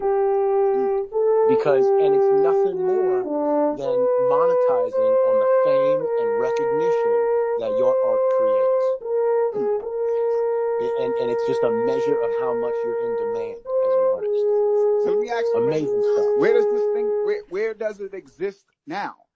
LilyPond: \new Staff \with { instrumentName = "horn" } { \time 4/4 \tempo 4 = 110 g'2 a'4 g'4~ | g'4 fis'4 d'4 b'4~ | b'4 c''2 ais'4~ | ais'2 c''2~ |
c''8 ais'4 gis'8 ais'2~ | ais'1~ | ais'4 c''4 gis'2 | ais'4 gis'2. | }